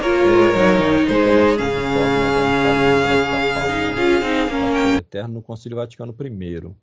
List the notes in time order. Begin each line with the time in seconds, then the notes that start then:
0.00 A#3 F4 A#4 C#5
0.27 G#3
0.54 F#3 D#4
0.79 D#3
1.06 G#3 G#4 C5
1.57 C#3 C#4 F5
3.68 D#4
3.97 C#4 F4
4.21 C4 D#4
4.47 A#3 C#4 A#4
4.73 G5